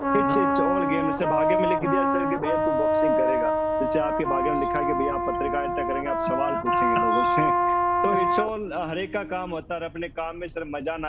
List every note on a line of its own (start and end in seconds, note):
0.00 1.21 C#4
1.22 1.82 D#4
1.82 2.42 C#4
2.44 4.24 D#4
4.24 6.04 F4
6.04 6.65 E4
6.65 8.47 F4